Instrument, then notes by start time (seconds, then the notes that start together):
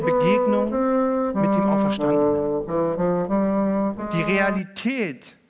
bassoon
0.00 B3
0.70 C4
1.33 G3
1.97 D3
2.67 E3
2.96 F3
3.28 G3
3.97 G#3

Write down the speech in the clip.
Begegnung mit dem Auferstandenen. Die Realität